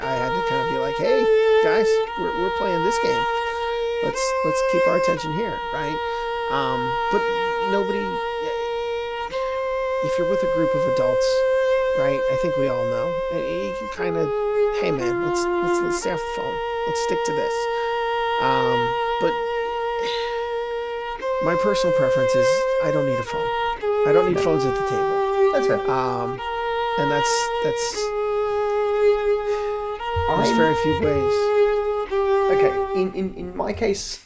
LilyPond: \new Staff \with { instrumentName = "violin" } { \time 4/4 \tempo 4 = 58 ais'4 a'4 ais'2 | c''4 ais'2.~ | ais'4 c''2.~ | c''4. gis'4 f'4 ais'8~ |
ais'1~ | ais'8 c''2 ais'8 gis'8 g'8~ | g'4. ais'4. gis'4~ | gis'4 ais'4 gis'4 g'4 | }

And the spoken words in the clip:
I had to kind of be like, hey guys, we're we're playing this game. let's let's keep our attention here, right? Um, but nobody. If you're with a group of adults, right? I think we all know, and you can kind of, hey man, let's let's let's stay off the phone. Let's stick to this. Um, but my personal preference is I don't need a phone. I don't need No. phones at the table. That's fair. Um, and that's that's there's I'm- very few ways. Okay, in, in, in my case,